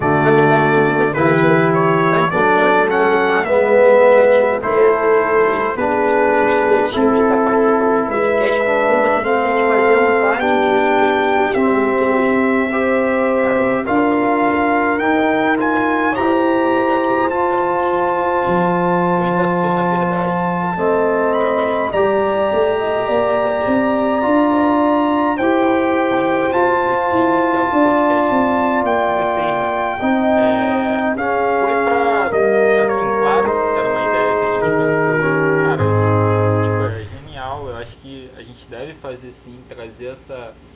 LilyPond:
<<
  \new Staff \with { instrumentName = "trumpet" } { \time 4/4 \tempo 4 = 52 d''4 b'8 cis''8 d''8 fis''8 e''4 | c''4 b'4 a'4 e''4 | f''4 g''4 e''2 | f''4 g''8 gis''8 ais''4 a''4~ |
a''2~ a''8 b''8 ais''4~ | ais''2 g''4 a''4~ | a''4 g''2 f''4 | dis''8 cis''8 c''4 ais'4 gis'4 | }
  \new Staff \with { instrumentName = "horn" } { \time 4/4 fis'4 g'4 a'4 b'4 | a'4 gis'4 a'4 b'4 | a'4 g'2 c''4 | ais'2 c''2~ |
c''2 dis''4 d''8. dis''16 | d''2 c''2 | d''2 dis''4 gis'4 | ais'4. gis'4 g'8 dis'4 | }
  \new Staff \with { instrumentName = "trombone" } { \time 4/4 a4 e'4 d'8 cis'8 b4 | e'4 d'4 e'4. d'8 | c'4 d'4 c'4 g'4 | f'4 dis'8 f'8 g'4 f'4~ |
f'2 c'4 g'4~ | g'4 f'4 g'4 f'4~ | f'2 dis'4 cis'4 | ais4 dis'4. cis'8 c'4 | }
  \new Staff \with { instrumentName = "tuba" } { \time 4/4 d4 e4 fis4 gis4 | a4 b4 c'4 gis4 | a4 b4 c'2 | d'4 dis'4 e'4 f'4 |
f2 a4 g8 a8 | ais8 c'8 d'4 e'4 f'8 e'8 | d'8 c'8 ais4 c'4 cis'4 | g4 gis4 dis4 gis,4 | }
>>